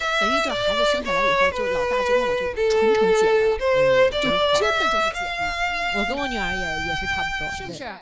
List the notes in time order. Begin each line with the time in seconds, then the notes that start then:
0.00 E5
0.49 D5
1.05 C#5
1.51 B4
2.55 A4
3.59 C5
4.12 D5
4.61 E5
5.13 F5
6.17 G5